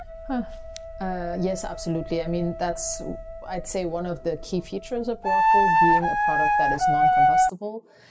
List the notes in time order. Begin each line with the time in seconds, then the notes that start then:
0.00 E5
5.24 A5
6.01 G#5
6.78 F#5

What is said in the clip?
Huh. Uh, yes, absolutely. I mean, that's I'd say one of the key features of Rockwool being a product that is non-combustible.